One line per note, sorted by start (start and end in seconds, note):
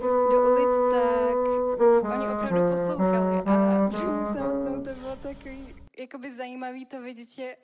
0.00 1.77 B3
1.78 2.01 A#3
2.01 2.49 G#3
2.49 2.96 F3
2.97 3.44 F#3
3.44 3.90 G3
3.90 4.36 G#3
4.36 4.83 C#3